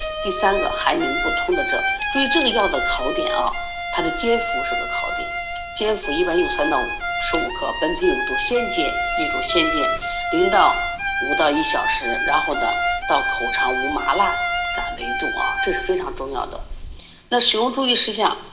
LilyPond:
\new Staff \with { instrumentName = "violin" } { \time 4/4 \tempo 4 = 120 dis''2 f''4 g''4 | gis''4 g''8 f''8 dis''4 f''4~ | f''1 | gis''2 f''4 ais''4 |
gis''4 f''2 e''4 | f''2 g''4 a''4 | g''4 f''4 g''2 | f''2 g''2 | }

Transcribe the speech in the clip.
第三个寒凝不通的症，注意这个药的考点啊，它的煎服是个考点，煎服一般用三到十五克，本品有毒，先煎，记住先煎，零到五到一小时，然后呢到口尝无麻辣感为度啊，这是非常重要的。那使用注意事项，